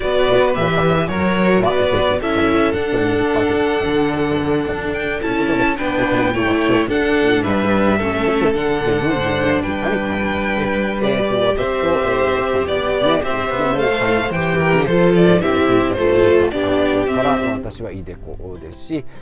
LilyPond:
<<
  \new Staff \with { instrumentName = "violin" } { \time 4/4 \tempo 4 = 109 d''4 e''4 cis''4 d''4 | e''4 fis''2.~ | fis''4 g''8 a''4 g''4.~ | g''8 fis''4 e''2 fis''8~ |
fis''4. g''2~ g''8 | d''4 e''2 d''4 | e''4 f''4 g''4 c''8 d''8 | e''4 c''4 d''4 e''4 | }
  \new Staff \with { instrumentName = "violin" } { \time 4/4 b'2 ais'4 b'4 | a'1~ | a'2~ a'8 b'4 cis''8~ | cis''8 a'4 b'4 a'4.~ |
a'8 c''4 b'2~ b'8~ | b'4 c''2 d''4 | c''2~ c''8 ais'8 a'4 | g'4 a'4 g'2 | }
  \new Staff \with { instrumentName = "viola" } { \time 4/4 fis'4 g'4 fis'2 | e'4 d'2.~ | d'4. e'4 d'4 e'8~ | e'8 d'2 cis'4 d'8~ |
d'1 | g'1~ | g'4 a'4 g'4 f'4 | e'4 f'4 d'4 c'4 | }
  \new Staff \with { instrumentName = "cello" } { \time 4/4 b4 e4 fis4 b4 | cis'4 d'2 d4~ | d8 d'4 cis'4 b4 a8~ | a8 d'4 g4 a4 d8~ |
d4. g2~ g8~ | g4 c'2 b4 | c'8 b8 a4 e4 f4 | c'4 a4 b4 c'4 | }
>>